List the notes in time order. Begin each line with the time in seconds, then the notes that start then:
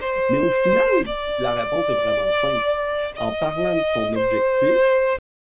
0.00 C5
1.05 D5
3.16 D#5
4.15 C5